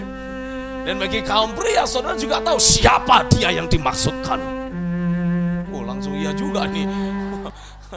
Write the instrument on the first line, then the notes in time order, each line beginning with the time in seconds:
cello
0.00 C4
1.43 A#3
1.85 A3
2.85 B3
3.78 C4
4.71 F3
5.65 G3